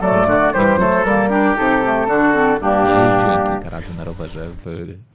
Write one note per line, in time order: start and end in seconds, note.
0.00 0.26 F#3
0.00 0.53 A3
0.00 0.26 A4
0.00 0.52 D5
0.26 0.52 D3
0.26 0.53 F#4
0.52 0.78 E3
0.52 0.79 G3
0.52 0.79 G4
0.52 1.04 C5
0.78 1.04 F#3
0.78 1.04 A3
0.78 1.29 A4
1.04 1.56 G3
1.04 1.29 A#3
1.04 1.56 A#4
1.29 1.55 D4
1.29 2.07 G4
1.55 2.06 C3
1.55 1.81 D#4
1.55 2.60 A4
1.83 2.07 A3
2.06 2.58 D3
2.06 2.32 D4
2.06 2.59 F#4
2.32 2.58 C4
2.60 3.63 G2
2.60 3.64 A#3
2.60 3.64 D4
2.60 3.64 G4